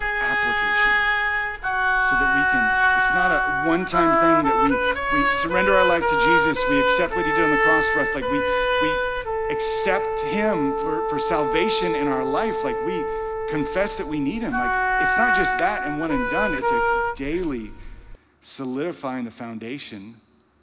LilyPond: \new Staff \with { instrumentName = "oboe" } { \time 4/4 \tempo 4 = 112 gis'2. fis'4~ | fis'2.~ fis'16 e'8.~ | e'16 a'8 b'8 cis''4 b'4 ais'8.~ | ais'16 b'4 a'2 b'8.~ |
b'4~ b'16 a'2~ a'8.~ | a'1~ | a'2. fis'4~ | fis'2 b'4 ais'4 | }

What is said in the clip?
application. So that we can, it's not a one time thing that we, we surrender our life to Jesus, we accept what he did on the cross for us. Like we, we accept him for, for salvation in our life. Like we confess that we need him. Like it's not just that and one and done, it's a daily solidifying the foundation,